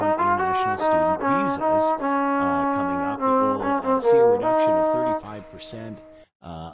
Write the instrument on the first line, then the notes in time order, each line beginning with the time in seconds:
trombone
0.00 D#4
0.18 F4
0.38 F#4
0.79 D#4
1.20 C#4
1.59 D#4
1.99 C#4
3.18 C4
3.62 C#4
3.83 C4
4.01 A#3
4.41 D#4